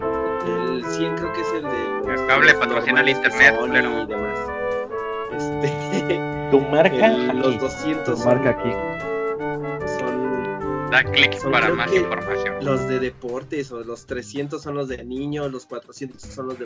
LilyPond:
<<
  \new Staff \with { instrumentName = "trumpet" } { \time 4/4 \tempo 4 = 147 a'2 b'4 c''4 | d''4 e''4 fis''4 g''4~ | g''4 fis''4 e''4 d''4 | cis''4 fis''2.~ |
fis''4. e''8 fis''2 | d''4 e''2 fis''8 e''8 | d''4 b'4 a'4 g'4 | c''4 d''2 e''4 | }
  \new Staff \with { instrumentName = "horn" } { \time 4/4 e'4 a'4 gis'4 a'4 | g'2 a'4 g'4 | a'2 b'2 | a'1~ |
a'2. cis''4 | fis'4 b'4 a'2~ | a'4. g'4 fis'8 d'4 | g'4 a'4 g'2 | }
  \new Staff \with { instrumentName = "trombone" } { \time 4/4 c'2 e'2 | d'4 c'2 d'4 | a4 d'4 b2 | e'4 d'2.~ |
d'2. cis'4 | d'2 cis'4 d'8 cis'8 | d'2 c'4 b4 | c'2 b4 g4 | }
  \new Staff \with { instrumentName = "tuba" } { \time 4/4 a4 f4 e4 a4 | b4 c'4 a4 b4 | cis'4 d'4 gis2 | a4 d2.~ |
d4 d'4. cis'8 b8 ais8 | b8 fis8 g8 e8 a4 d4 | fis4 g4 d4 g,4 | e4 f4 g4 c4 | }
>>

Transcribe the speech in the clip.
el 100 creo que es el de los, El cable los patrocina el internet, y demás. Este, Tu marca el- los aquí. 200 Tu son, marca aquí. son Da clic para más información. los de deportes o los 300 son los de niños, los 400 son los de